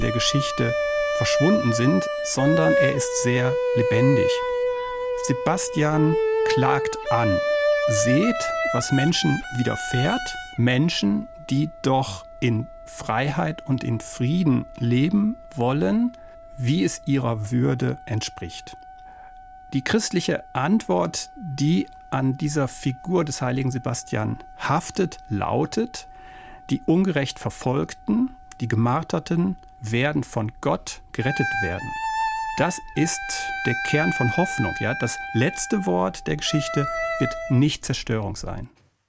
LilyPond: \new Staff \with { instrumentName = "violin" } { \time 4/4 \tempo 4 = 51 d''2 cis''8 b'4.~ | b'4 a'4 d''4 e''8 fis''16 g''16 | fis''4 e''2.~ | e''2. fis''4~ |
fis''1~ | fis''1~ | fis''2~ fis''8 g''8 a''4 | g''2. e''4 | }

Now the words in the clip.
der Geschichte verschwunden sind, sondern er ist sehr lebendig. Sebastian klagt an, seht, was Menschen widerfährt, Menschen, die doch in Freiheit und in Frieden leben wollen, wie es ihrer Würde entspricht. Die christliche Antwort, die an dieser Figur des heiligen Sebastian haftet, lautet, die ungerecht Verfolgten, die Gemarterten werden von Gott gerettet werden. Das ist der Kern von Hoffnung. Ja? Das letzte Wort der Geschichte wird nicht Zerstörung sein.